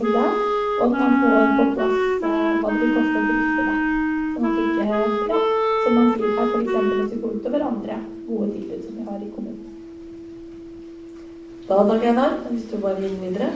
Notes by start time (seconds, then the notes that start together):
0.00 G#4
0.89 C#4
1.75 F#4
2.20 E4
2.65 D#4
4.40 E4
4.89 G#4
5.29 A4
6.18 G#4
6.64 F#4
7.07 E4